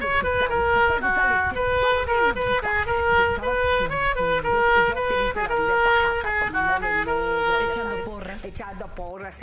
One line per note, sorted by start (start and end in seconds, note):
0.00 0.23 C#5
0.23 0.49 B4
0.49 1.01 A#4
1.01 1.53 F#4
1.55 2.07 B4
2.07 2.33 A#4
2.35 2.61 B4
2.62 2.86 G#4
2.86 3.38 A#4
3.42 3.89 B4
3.89 4.15 C#5
4.15 4.41 B4
4.43 4.95 A#4
4.95 5.34 B4
5.35 5.48 G#4
5.49 6.24 A#4
6.24 6.50 G#4
6.53 6.79 F#4
6.81 7.06 G#4
7.06 8.10 A#4